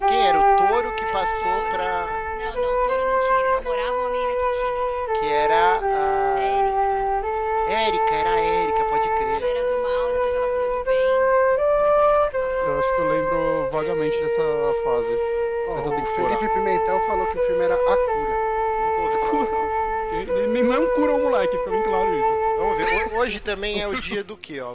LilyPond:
\new Staff \with { instrumentName = "flute" } { \time 4/4 \tempo 4 = 83 g'4 a'2~ a'8 b'8 | c''4 b'2 a'4 | g'2 a'2~ | a'4 b'2 c''4 |
d''4 c''2 ais'4~ | ais'2 a'2 | b'4 a'2. | b'2 a'2 | }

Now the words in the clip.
Quem era o touro que Era o passou Touro. pra. Não, não, Toro não tinha. Ele namorava uma menina que tinha. Que era a. Érica. Érica, era a Érica, pode crer. Ela era do mal, depois ela virou do bem. Mas aí ela tava. Eu acho que eu lembro vagamente dessa fase. Ó, Essa o. Felipe Pimentel falou que o filme era A Cura. Nunca ouvi falar. Ele nem- não cura o moleque, fica bem claro isso. Vamos ver. Ho- Hoje também é o dia do que, ó?